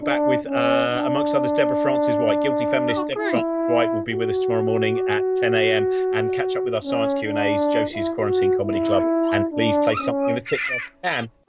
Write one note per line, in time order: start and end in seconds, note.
0.00 0.44 D4
0.44 0.89 C#4
0.89 3.16 D4
3.16 4.07 E4
4.10 6.82 F#4
6.82 7.23 C#4
7.23 7.92 D4
7.93 8.16 E4
8.17 8.62 F#4
8.62 9.51 E4
9.51 9.96 D4
9.97 10.43 C#4